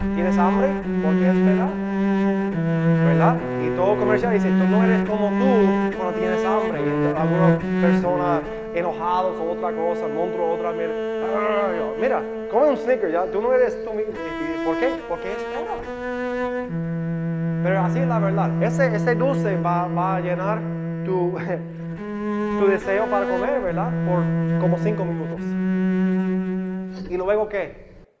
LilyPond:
\new Staff \with { instrumentName = "cello" } { \time 4/4 \tempo 4 = 71 g4 fis4 g4 e4 | b,4 fis4 g4 a4 | d8 e8 fis8 d8 a2~ | a1~ |
a8. e'4 ais4 b4 e16~ | e1~ | e2 gis4 b4 | e2 fis2 | }